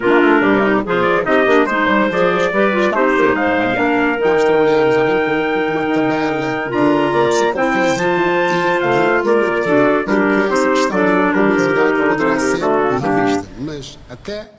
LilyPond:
<<
  \new Staff \with { instrumentName = "trumpet" } { \time 4/4 \tempo 4 = 143 ais'2 c''8 d''8 dis''4 | c''4 d''2 c''4 | f''2 g''2~ | g''1 |
ais''2 g''4 a''4~ | a''4 f''4 d''2 | ais'4 c''4 d''4 ais'4~ | ais'4 c''8 ais'8 a'4 g'4 | }
  \new Staff \with { instrumentName = "clarinet" } { \time 4/4 f'4 g'4 gis'4 g'4 | c''2 b'4 g'4 | c''4 ais'2.~ | ais'1~ |
ais'4 d''4 c''2~ | c''2 ais'4 a'4 | g'2 a'4 g'4~ | g'4 a'8 g'8 fis'4 d'4 | }
  \new Staff \with { instrumentName = "clarinet" } { \time 4/4 d'4. dis'8 f'4 dis'8 d'8 | dis'4 gis'4 g'8 f'8 dis'4~ | dis'4 d'4 dis'2~ | dis'1 |
f'2 e'4 f'4~ | f'2. fis'4 | d'4 dis'4 d'2 | dis'2 a8 ais16 c'16 ais4 | }
  \new Staff \with { instrumentName = "bassoon" } { \time 4/4 ais8 a8 g4 f4 c'8 ais8 | gis8 g8 f4 g4 c'8 ais8 | gis4 ais4 dis2~ | dis2 dis'2 |
d'4 ais4 c'4 f4~ | f4 a4 ais4 d'4 | g4 c'4 fis4 g8 f8 | dis8 d8 c4 d4 g,4 | }
>>